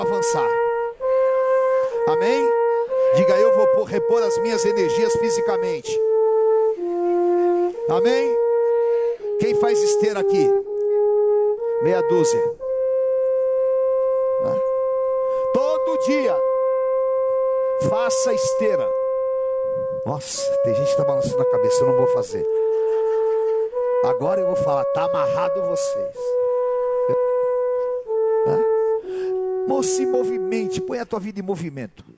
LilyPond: \new Staff \with { instrumentName = "horn" } { \time 4/4 \tempo 4 = 62 ais'4 c''4 ais'4 c''4 | ais'2 a'4 f'4 | ais'4. gis'4 g'8 gis'4 | ais'4 c''2.~ |
c''1~ | c''4 cis''4 b'4 a'4~ | a'8 b'8 cis''2 b'4~ | b'4 a'4 fis'2 | }